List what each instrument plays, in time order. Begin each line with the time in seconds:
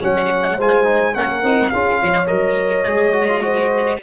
0.00 tuba F#3, trombone C#4, horn C#5, trumpet F#5
0.56 tuba G#3, trombone F4, horn C5, trumpet G#5
0.83 trombone D#4
1.14 tuba A#3, trombone C#4, horn A#4, trumpet F#5
1.42 tuba C4, trombone D#4
1.69 tuba C#4, trombone F4, horn G#4, trumpet F5
2.00 tuba F3, horn C#5
2.27 tuba F#3, trombone A#4, trumpet D#5
2.86 tuba G#3, trombone G#4
3.12 trombone F#4
3.28 trombone F4
3.41 trombone F#4, horn C5